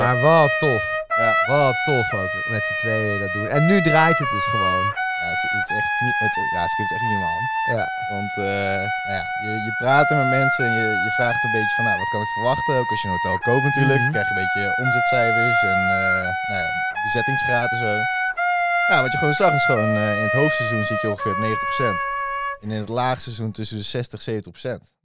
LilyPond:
\new Staff \with { instrumentName = "trumpet" } { \time 4/4 \tempo 4 = 85 dis''4. e''8 fis''4 dis''4~ | dis''4 e''4 cis''4 fis''4 | gis''4 a''2 fis''4~ | fis''2 f''4 fis''4 |
gis''4 ais''2 gis''4 | fis''4 f''2 fis''4 | gis''4 fis''4 f''4 fis''8 f''8 | dis''2 cis''2 | }